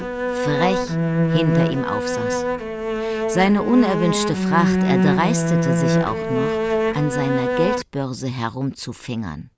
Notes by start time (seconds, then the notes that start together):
0.00 B3
0.87 E3
1.74 B3
2.59 A3
3.48 G#3
4.33 F#3
5.20 E3
6.08 A3
6.94 B3